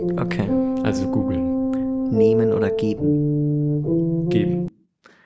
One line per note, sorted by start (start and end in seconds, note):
0.00 0.42 F3
0.47 2.13 C4
2.13 2.97 A3
2.98 3.83 D3
3.86 4.25 E3
4.25 4.67 F3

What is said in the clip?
Okay. Also googeln. Nehmen oder geben? Geben.